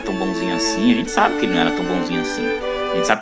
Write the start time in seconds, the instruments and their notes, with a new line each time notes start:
0.00 cello A3, viola E4, violin C#5 A5
1.04 viola D4, cello D4, violin A4 F#5
1.83 cello C4
2.09 cello B3, violin G4 G5
2.35 violin A4
2.60 viola G4, violin B4 D5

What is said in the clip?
tão bonzinho assim. A gente sabe que ele não era tão bonzinho assim. A gente sabe